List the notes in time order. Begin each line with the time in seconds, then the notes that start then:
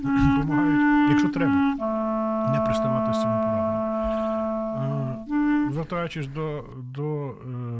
0.00 C#4
0.47 D4
1.32 C#4
1.76 A3
5.26 D4